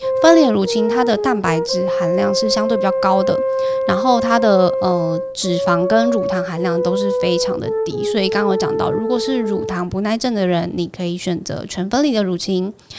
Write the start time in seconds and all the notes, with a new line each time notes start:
0.00 C5
0.62 A#4
1.13 G#4
1.44 A#4
1.68 C5
5.41 C#5
6.53 B4
7.63 A4
7.89 G#4
8.17 A4